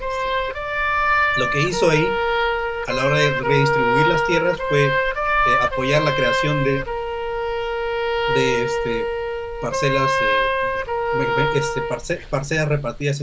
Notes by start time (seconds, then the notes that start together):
0.00 C5
0.54 D5
1.72 A#4
2.88 C5
3.43 A#4
4.58 C5
5.14 D5
5.71 C5
6.86 A#4
9.70 C5
10.86 A#4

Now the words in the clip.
Este, lo que hizo ahí a la hora de redistribuir las tierras fue eh, apoyar la creación de, de este, parcelas, eh, este, parcelas repartidas